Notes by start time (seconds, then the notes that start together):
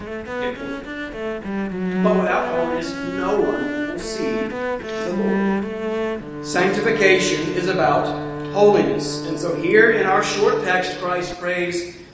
0.00 A3
0.25 B3
0.56 C#4
0.84 D4
1.12 A3
1.44 G3
1.70 F#3
2.26 B3
2.82 C#4
3.39 D4
4.01 A3
4.51 B3
4.82 A3
5.10 G3
5.62 A3
6.20 D3